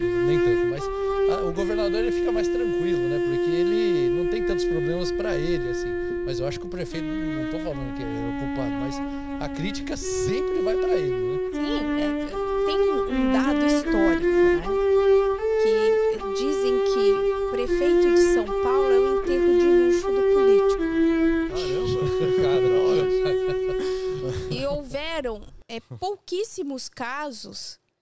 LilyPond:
\new Staff \with { instrumentName = "viola" } { \time 4/4 \tempo 4 = 78 f'4 g'4 f'2~ | f'1~ | f'4 dis'4 cis'2~ | cis'4 fis'2 d'4 |
g'4 c'8 d'8 e'8 f'8 g'4 | a'4 g'2 f'4 | g'4 f'4 g'4 e'4 | fis'1 | }